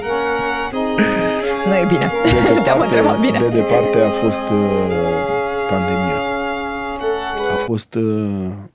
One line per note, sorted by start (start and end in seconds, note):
0.00 0.71 A#3
0.00 0.72 C#4
0.00 0.70 A#4
0.00 0.72 F#5
0.71 1.39 C4
0.71 1.42 D#4
0.71 2.11 G#4
0.71 1.42 D#5
1.39 2.08 C#4
1.39 3.52 C#4
1.39 2.82 F5
2.09 2.79 A#3
2.09 3.51 A#4
2.80 3.50 F#3
2.80 4.89 D#5
3.51 4.91 G#3
3.51 4.89 C4
3.51 7.00 G#4
4.89 7.68 C#4
4.89 7.00 C#4
4.89 6.98 F5
6.99 7.33 A3
6.99 7.36 A4
6.99 7.68 F#5
7.33 7.68 G#3
7.33 7.68 B4